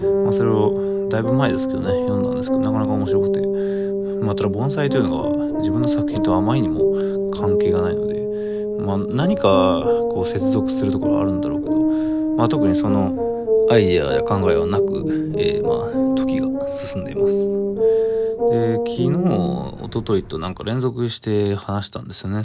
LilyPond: \new Staff \with { instrumentName = "tuba" } { \time 4/4 \tempo 4 = 98 g2 c'4 b4 | c'4 g2. | c'8 d'8 dis'8 d'8 dis'4 g4 | gis2. cis'8 c'8 |
ais4 c'4 d'4 dis'4~ | dis'8 d'8 c'8 ais8 a4 ais8 gis8 | g8 dis8 gis8 ais8 c'4 cis'4 | g4 a4 ais4 f4 | }